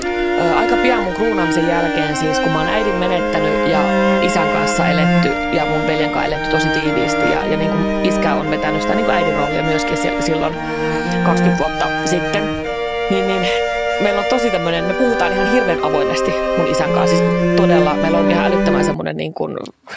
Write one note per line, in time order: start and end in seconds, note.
0.00 1.05 D4
0.00 1.06 F4
0.00 2.10 A#4
0.00 1.06 F5
1.08 1.60 D#4
1.08 5.28 D#4
1.08 3.16 G5
1.60 2.10 D4
2.10 2.63 C4
2.10 5.26 C5
2.65 3.18 A#3
3.16 3.70 G#3
3.16 6.32 F5
3.71 4.21 G3
4.21 4.74 G#3
4.77 5.28 F3
5.27 6.33 A#3
5.27 6.33 D4
5.27 8.42 A#4
6.32 7.39 D#3
6.32 6.83 D#4
6.32 6.85 G5
6.83 7.36 D4
6.83 7.37 F5
7.38 8.43 G3
7.38 9.48 D#4
7.38 8.41 D#5
8.41 9.46 G#3
8.41 9.50 C5
8.41 10.52 F5
9.46 10.51 A#3
9.46 10.53 D4
9.46 11.59 A#4
10.52 11.04 D#3
10.52 11.56 A#3
10.52 12.63 G5
11.04 11.57 F3
11.56 12.64 D#3
11.56 14.72 A#4
11.56 12.64 D#5
12.63 14.74 A#3
12.63 15.78 D5
12.63 14.73 F5
14.74 15.79 B3
14.74 16.85 G4
14.74 15.78 G5
15.78 16.84 C4
15.78 17.89 C5
15.78 16.84 D#5
16.84 17.89 F3
16.84 17.38 G#4
16.84 18.94 D5
17.40 17.90 F4
17.89 18.94 G3
17.89 18.42 D4
17.89 18.94 B4
18.43 18.65 G4
18.65 18.92 F4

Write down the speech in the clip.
ö, aika pian mun kruunaamisen jälkeen siis, kun mä oon äidin menettänyt ja isän kanssa eletty ja mun veljen kanssa eletty tosi tiiviisti ja, ja niin kuin iskä on vetänyt sitä niin kuin äidin roolia myöskin si- silloin 20 vuotta sitten, niin, niin meillä on tosi tämmöinen, me puhutaan ihan hirveän avoimesti mun isän kanssa, siis todella, meillä on ihan älyttömän semmoinen niin kuin